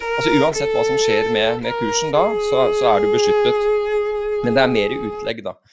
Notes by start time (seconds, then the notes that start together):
0.00 A#4
0.53 A4
1.62 A#4
2.13 G#4